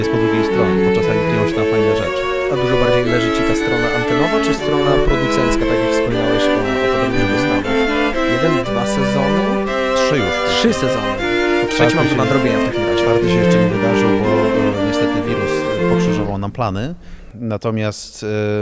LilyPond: <<
  \new Staff \with { instrumentName = "violin" } { \time 4/4 \tempo 4 = 118 a'2 b'4 cis''4~ | cis''4 d''4 e''4 fis''4 | e''4 d''4 e''4 c''4 | d''4 e''4 g''4 f''4 |
e''4 d''2 e''4 | f''4 dis''4 f''4 g''4 | f''8 dis''8 d''4 c''4 ais'4 | c''4 d''4 c''2 | }
  \new Staff \with { instrumentName = "violin" } { \time 4/4 e'4 fis'8 a'4 gis'8 a'4 | cis''4 b'4 a'2~ | a'2 b'4 a'4 | g'2. a'8 b'8 |
c''4 b'2 c''4 | d''4 c''4 ais'2 | c''4 ais'4 a'4 g'4 | f'8 dis'8 d'4 g'4 f'8 dis'8 | }
  \new Staff \with { instrumentName = "viola" } { \time 4/4 cis'2 e'2 | fis'2 e'4. d'8~ | d'8 cis'8 fis'4 e'2 | d'4 c'4 d'4 c'8 d'8 |
e'8 f'8 g'2.~ | g'2 f'4 dis'8 d'8 | c'4 f'4. dis'8 d'4 | c'4 ais2 a4 | }
  \new Staff \with { instrumentName = "cello" } { \time 4/4 a8 gis8 fis4 e4 a4 | ais4 b4 cis'4 d'4 | a4 d4 gis4 a4 | b4 c'4 b4 a4 |
c'4 g2 c'4 | b4 c'4 d'4 dis'4 | a4 ais4 f4 g4 | a4 ais4 dis4 f4 | }
>>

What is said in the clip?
jest po drugiej stronie, bo czasami kryją się tam fajne rzeczy. A dużo bardziej leży ci ta strona antenowa, czy strona producencka, tak jak wspominałeś o, o podróży Mhm. do Stanów? Jeden, dwa sezony? Trzy już w tej Trzy chwili. sezony. To trzeci mam do nadrobienia w takim razie. Czwarty się jeszcze nie wydarzył, bo e, niestety wirus e, pokrzyżował nam plany. Natomiast